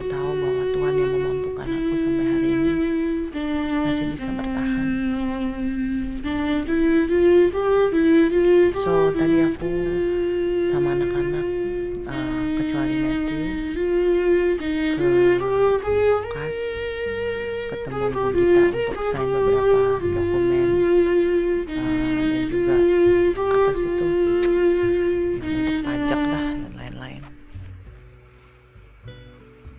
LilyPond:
\new Staff \with { instrumentName = "viola" } { \time 4/4 \tempo 4 = 72 fis'2 e'2 | d'4 c'2~ c'8 d'8 | e'8 f'8 g'8 e'8 f'8 g'8 e'8 f'8~ | f'2~ f'8 dis'4.~ |
dis'8 f'4 dis'8 f'8 g'8 gis'8 ais'8~ | ais'4. gis'16 g'16 f'8 ais'16 gis'16 g'4 | f'2 dis'4 f'4 | g'8 f'2 dis'8 d'4 | }